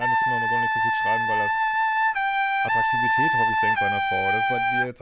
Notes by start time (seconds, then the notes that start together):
0.00 A5
2.14 G5
2.68 A5
3.76 G5